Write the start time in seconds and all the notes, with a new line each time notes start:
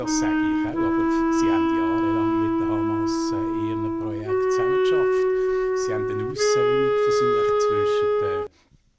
0.00 D#4
0.72 E4
4.24 F#4
6.36 G#4